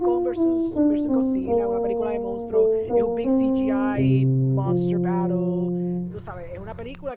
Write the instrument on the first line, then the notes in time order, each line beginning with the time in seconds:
tuba
0.00 F4
0.35 E4
0.75 D4
1.07 C4
1.47 A#3
2.51 A3
2.89 A#3
3.23 C4
3.96 C3
4.65 F3